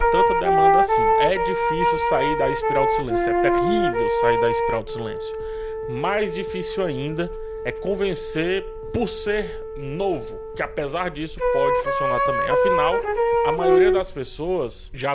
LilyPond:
\new Staff \with { instrumentName = "flute" } { \time 4/4 \tempo 4 = 137 ais'4 g'4 a'4 ais'4~ | ais'2 a'4 f'4~ | f'4 ais'2 a'4~ | a'1~ |
a'1~ | a'1~ | a'2 b'4 cis''4~ | cis''8 b'4 ais'16 gis'16 ais'4 fis'4 | }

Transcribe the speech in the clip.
tanta demanda assim. É difícil sair da espiral de silêncio. É terrível sair da espiral de silêncio. Mais difícil ainda é convencer por ser novo, que apesar disso pode funcionar também. Afinal, a maioria das pessoas já